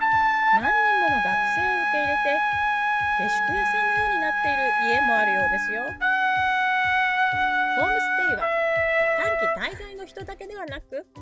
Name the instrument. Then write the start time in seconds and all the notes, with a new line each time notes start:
trumpet
0.00 A5
0.62 G#5
6.00 F#5
8.40 E5